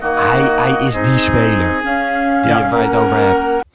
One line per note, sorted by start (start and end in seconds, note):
0.00 0.92 D#3
0.00 0.91 A#3
0.00 0.91 F#4
0.00 1.82 D#5
0.92 1.83 C4
0.92 1.81 D#4
0.92 2.74 G#4
1.81 3.63 C#4
1.81 2.70 C#4
1.81 2.72 F5
2.70 3.61 A#3
2.70 3.63 A#4
2.70 3.63 F#5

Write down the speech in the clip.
Hij, hij is die speler die ja. waar je het over hebt.